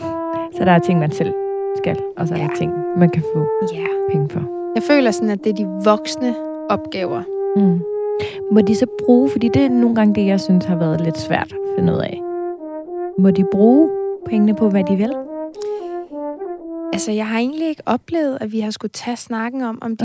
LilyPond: \new Staff \with { instrumentName = "horn" } { \time 4/4 \tempo 4 = 112 e'4 f'4 g'2 | f'2 a'4 g'4 | f'2 dis'2~ | dis'4 f'8 g'4 gis'4 g'8~ |
g'8 gis'4 g'8 f'8 dis'4.~ | dis'4. g'4 f'4 dis'8 | f'8 g'2 f'8 dis'8 d'8 | c'8 dis'8 gis'8 f'8 d'8 g'16 f'16 e'4 | }